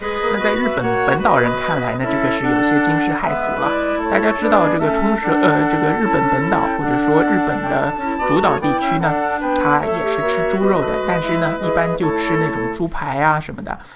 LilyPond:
<<
  \new Staff \with { instrumentName = "flute" } { \time 4/4 \tempo 4 = 150 dis''4. e''8 fis''4 dis''4~ | dis''4 e''4 fis''2 | e''4 d''4 cis''4 d''4 | e''4 fis''2 a''4~ |
a''8 g''8 fis''2 g''8 a''8~ | a''4. g''4 fis''4 g''8 | fis''8 e''2 dis''4. | e''4 dis''4 cis''2 | }
  \new Staff \with { instrumentName = "oboe" } { \time 4/4 b'2 cis''4 b'4~ | b'4 a'2. | b'2 a'4. gis'8 | a'1~ |
a'1~ | a'8 d''8 cis''8 d''8 e''8 a'4 b'8~ | b'8 cis''2 b'4.~ | b'2 a'2 | }
  \new Staff \with { instrumentName = "clarinet" } { \time 4/4 gis'4 fis'2.~ | fis'4 e'4 d'2 | b4 e'2 d'4 | cis'4 d'2 e'8 d'8 |
e'4 d'2. | e'8 fis'4 e'4 d'4.~ | d'8 a'8 g'8 fis'2~ fis'8 | e'4 gis'4 e'2 | }
  \new Staff \with { instrumentName = "bassoon" } { \time 4/4 gis8 ais8 b4 ais4 b4~ | b4 cis'4 d'2 | gis2 a4 b4 | a4 d'2 cis'4~ |
cis'4 d'2. | cis'8 b8 a8 b8 cis'8 d'4 b8~ | b8 a4 ais4 b8 a8 gis8~ | gis4 e4 a2 | }
>>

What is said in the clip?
那在日本本岛人看来呢，这个是有些惊世骇俗了。大家知道这个冲绳，呃，这个日本本岛或者说日本的主岛地区呢，它也是吃猪肉的，但是呢，一般就吃那种猪排啊什么的，